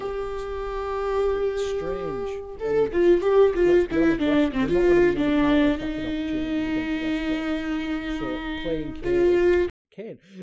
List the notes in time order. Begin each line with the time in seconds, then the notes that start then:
0.00 G4
2.59 A4
2.92 F4
3.21 G4
3.54 F4
3.91 E4
4.19 D4
4.52 C4
4.68 F4
5.16 D4
5.78 D#4
9.04 F4